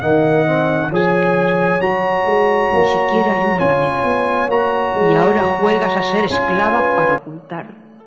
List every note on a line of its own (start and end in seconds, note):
0.00 0.90 D#3
0.00 0.46 A#3
0.00 0.90 D#5
0.00 0.90 F#5
0.46 0.90 C4
0.90 1.80 F3
0.90 1.81 G#4
0.90 6.72 C#5
0.90 1.81 G#5
1.81 2.24 F#3
1.81 3.59 F#4
1.81 3.59 A#5
2.24 2.69 G#3
2.73 3.11 A#3
3.11 3.56 F#3
3.59 4.04 C#4
3.59 4.48 F4
3.59 4.49 G#5
4.04 4.48 B3
4.48 4.93 A#3
4.48 6.29 F#4
4.48 6.29 A#5
4.94 5.38 G#3
5.38 6.28 F#3
6.29 7.18 C#4
6.29 7.18 F4
6.29 7.18 G#5
6.75 7.18 B4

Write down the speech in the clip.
Pasa que no es verde. Y ni siquiera hay una alameda. Y ahora juegas a ser esclava para ocultar